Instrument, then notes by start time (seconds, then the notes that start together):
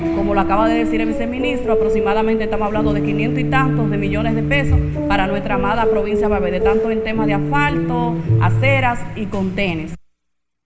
tuba
0.00 E4
0.54 D#4
1.08 C#4
1.39 B3
1.63 A3
2.74 D3
4.95 D4
5.22 C#4
5.50 B3
5.81 A3
6.04 G#3
6.58 A3
7.15 D3
7.68 E3
8.27 A2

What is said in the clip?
Como lo acaba de decir el viceministro, aproximadamente estamos hablando de 500 y tantos de millones de pesos para nuestra amada provincia de de tanto en temas de asfalto, aceras y contenes.